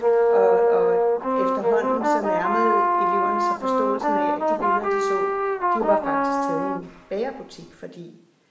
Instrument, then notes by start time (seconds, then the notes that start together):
trombone
0.00 A#3
1.23 C4
1.61 A#3
1.80 C4
2.02 D4
2.23 D#4
2.43 F4
3.60 C4
4.02 D4
4.39 D#4
4.61 F4
4.83 G4
5.60 F4
5.83 D#4
6.01 C#4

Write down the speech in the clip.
Og, og efterhånden så nærmede eleverne sig forståelsen af, at de billeder, de så, de var faktisk taget i en bagerbutik, fordi